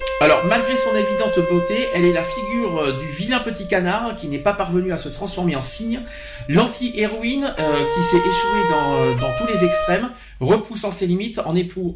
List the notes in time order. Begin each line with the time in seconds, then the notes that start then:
0.00 C5
3.19 D5
7.57 A#4
9.19 D#5